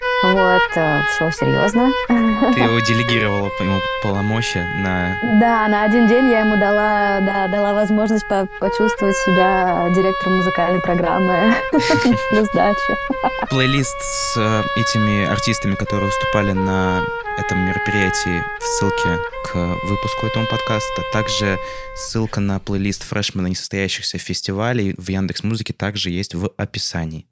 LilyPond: \new Staff \with { instrumentName = "oboe" } { \time 4/4 \tempo 4 = 87 b'8 ais'8 gis'4 ais'8 b'8 cis''4~ | cis''4 c''4 gis'2~ | gis'1~ | gis'8 ais'8 c''4 cis''2 |
c''4 ais'8 c''8 cis''4 c''8 dis''8 | cis''2. c''4 | ais'4 gis'2 ais'4 | c''1 | }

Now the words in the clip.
вот, все серьезно. Ты его делегировала ему полномочия на... Да, на один день я ему дала, да, дала возможность по почувствовать себя директором музыкальной программы плюс дача. Плейлист с э, этими артистами, которые выступали на этом мероприятии в ссылке к выпуску этого подкаста. Также ссылка на плейлист фрешмена несостоящихся фестивалей в Яндекс Музыке также есть в описании.